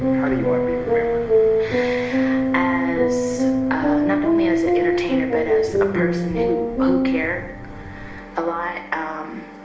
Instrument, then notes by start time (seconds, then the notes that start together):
tuba
0.00 C4
0.43 B3
0.86 A#3
1.27 A3
1.71 B3
2.11 C4
2.97 B3
3.38 C4
3.82 D4
4.23 E4
4.66 F4
5.08 C4
5.29 A#3
5.46 A3
5.72 G3
5.95 F3
6.35 A#3
6.76 C4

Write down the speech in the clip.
how do you want to be remembered? As uh, not only as an entertainer, but as a person who who cared a lot, um,